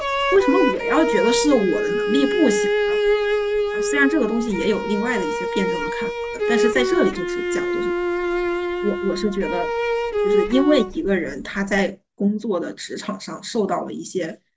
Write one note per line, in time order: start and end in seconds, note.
0.00 0.38 C#5
0.38 0.75 B4
0.79 1.49 A#4
1.49 4.49 G#4
4.51 6.39 A#4
6.39 6.75 G#4
6.75 7.12 F#4
7.15 9.40 F4
9.41 10.12 A#4
10.12 10.50 G#4
10.52 10.89 F#4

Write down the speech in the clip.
为什么我要觉得是我的能力不行呢？啊，虽然这个东西也有另外的一些辩证的看法，但是在这里就是讲，就是我我是觉得，就是因为一个人他在工作的职场上受到了一些